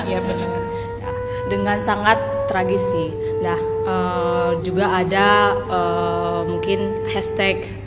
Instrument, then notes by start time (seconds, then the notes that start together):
horn
0.02 A#4
1.02 B4
2.08 C#5
2.57 B4
3.09 A4
4.11 B4
4.60 F#4
5.12 B4
5.63 A4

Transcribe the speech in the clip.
iya benar dengan sangat tragis sih. Nah, eh, juga ada eh, mungkin hashtag